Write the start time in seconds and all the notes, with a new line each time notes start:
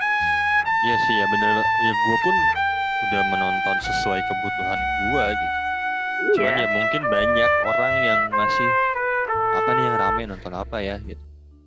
0.00 G#5
0.65 A5
1.92 A#5
2.22 A5
2.55 G5
3.83 F#5
6.37 E5
7.02 D5
7.65 E5
8.32 C5
8.94 B4
9.28 A4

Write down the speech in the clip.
iya sih ya bener. Ya gue pun udah menonton sesuai kebutuhan gue gitu. Cuman iya ya mungkin banyak orang yang masih apa nih yang rame nonton apa ya gitu.